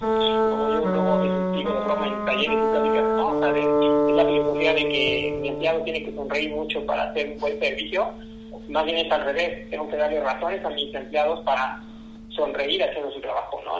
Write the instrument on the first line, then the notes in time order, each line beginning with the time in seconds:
bassoon
0.01 A3
0.83 F#3
1.63 G#3
2.45 A3
3.25 D3
5.68 A3